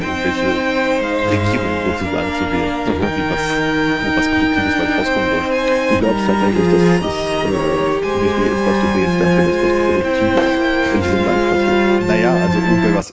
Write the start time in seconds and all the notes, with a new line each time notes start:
0.00 C4 D#4 C5 G5
0.99 G#3 F5
2.00 A#3 D4 A#4
3.01 D#3 D#4 G5
4.01 D#4
4.54 D4
5.03 C4 C5
5.51 G#5
6.01 G3 A#4 A#5
6.51 F3 F4 G#4
7.01 D#3 G4 D#5
7.51 C#5
8.02 G#3 C5 G#5
8.52 G3
8.99 F3 F4
9.50 G#3
10.03 C4 E4 G5
10.55 A#3
11.00 G#3 F4 F5
11.54 G3
12.00 F3 A5
12.52 E4